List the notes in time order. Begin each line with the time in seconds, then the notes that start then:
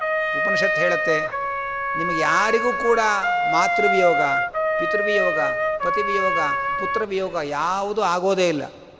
0.00 D#5
1.31 C#5
3.21 F5
4.53 D#5
5.79 C#5